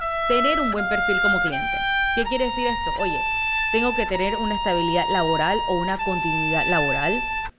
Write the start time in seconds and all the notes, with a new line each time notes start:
0.00 E5
0.77 F5
1.51 G5
2.25 A#5
2.99 A5
4.12 A#5
5.98 A5